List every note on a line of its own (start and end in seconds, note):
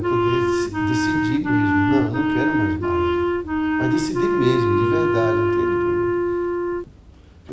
0.00 0.68 F4
0.70 1.39 D#4
1.42 2.10 D4
2.10 2.78 D#4
2.79 3.43 F4
3.43 4.11 D#4
4.11 6.84 F4